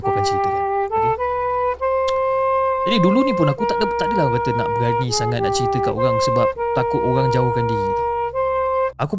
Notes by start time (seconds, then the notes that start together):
0.02 G4
0.89 A4
1.17 B4
1.79 C5
3.57 A#4
5.07 G#4
5.34 G4
5.95 C5
6.55 A#4
8.32 C5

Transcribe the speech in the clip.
aku akan ceritakan. Okay? Jadi dulu ni pun aku tak ada tak adalah kata nak berani sangat nak cerita kat orang sebab takut orang jauhkan diri tau. Aku